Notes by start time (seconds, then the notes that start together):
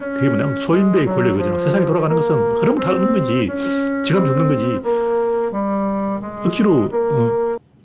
0.00 C#4
0.71 G#3
1.05 F#3
1.37 F3
2.08 A#3
2.76 C4
3.47 C#4
4.12 C4
4.83 A#3
5.51 G3
6.20 G#3
6.90 A#3